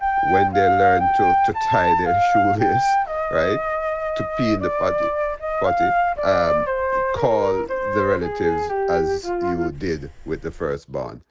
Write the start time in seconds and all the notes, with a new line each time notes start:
0.00 G5
0.52 F5
0.99 G5
1.54 A5
2.05 F5
2.59 G5
3.06 D#5
4.59 D5
5.39 D#5
5.64 F5
6.16 D5
6.66 C5
7.15 A#4
7.68 C5
8.21 G#4
8.68 G4
9.23 F4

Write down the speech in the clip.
when they learn to, to tie their shoelace, right? To pee in the potty, potty, um, call the relatives as you did with the firstborn.